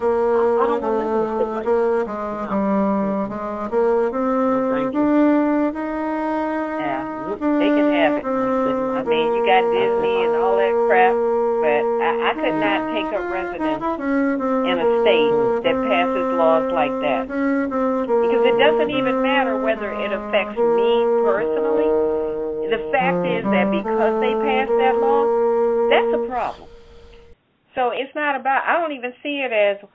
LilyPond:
\new Staff \with { instrumentName = "bassoon" } { \time 4/4 \tempo 4 = 73 ais4 a4 ais8 gis8 g4 | gis8 ais8 c'4 d'4 dis'4~ | dis'4 d'4 c'4 ais4~ | ais2. dis'4 |
f'8 dis'16 e'16 cis'8 c'8 ais4 c'4~ | c'4 cis'8 c'8 ais4 c'4 | gis4 ais4 dis2 | f8 g8 a4 ais2 | }